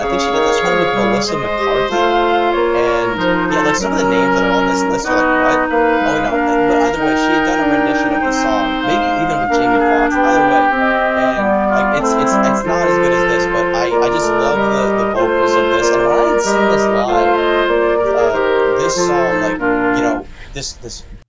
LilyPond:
<<
  \new Staff \with { instrumentName = "flute" } { \time 4/4 \tempo 4 = 95 f''2 dis''4 f''4 | cis''4 c''4 ais'2 | dis''4 f''2 g''4~ | g''2 f''2 |
g''4 dis''4 d''4 c''4~ | c''2 d''4 dis''4 | c''4 d''4 dis''4 f''8 dis''8 | d''4 c''2 ais'4 | }
  \new Staff \with { instrumentName = "oboe" } { \time 4/4 cis''2 c''2~ | c''8 ais'4 a'8 ais'2 | fis'4 b'4 ais'2~ | ais'4 c''2 ais'8 gis'8 |
g'2~ g'8 f'8 e'4 | a'2 ais'2 | c''4. ais'4. c''4~ | c''8 ais'4. a'4 f'4 | }
  \new Staff \with { instrumentName = "clarinet" } { \time 4/4 gis'2~ gis'8 g'8 f'4~ | f'4 dis'4 cis'2 | dis'2 d'4 dis'4~ | dis'2. d'4~ |
d'4 c'4 b4 c'4 | f'2. g'4 | f'2 g'4 f'4~ | f'8 g'16 gis'16 g'4 f'8 dis'8 d'4 | }
  \new Staff \with { instrumentName = "bassoon" } { \time 4/4 cis8 dis8 f8 g8 gis4 a4 | ais4 f4 fis2 | b4 ais8 gis8 ais4 dis'4 | d'4 c'4 gis4 ais4 |
b4 c'4 g4 a8 g8 | f2 ais8 a8 g4 | a4 ais4 g4 a4 | ais4 dis4 f4 ais,4 | }
>>